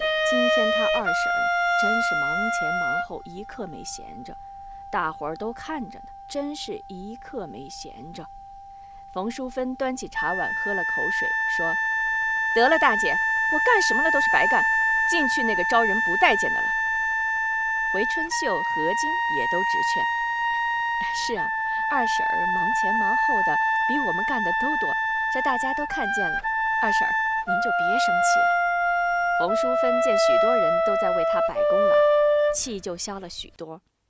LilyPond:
\new Staff \with { instrumentName = "clarinet" } { \time 4/4 \tempo 4 = 59 dis''4 f''2 g''4~ | g''1~ | g''2 a''2~ | a''1~ |
a''2 ais''2~ | ais''4 a''2.~ | a''4. g''8 a''4 f''4~ | f''4 e''2 d''4 | }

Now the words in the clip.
今天他二婶真是忙前忙后，一刻没闲着，大伙儿都看着呢，真是一刻没闲着。”冯淑芬端起茶碗喝了口水，说：“得了，大姐，我干什么了都是白干，进去那个招人不待见的了。”回春秀、何晶也都直劝。是啊，二婶儿忙前忙后的，比我们干的都多，这大家都看见了。二婶儿，您就别生气了。冯淑芬见许多人都在为她摆功劳，气就消了许多。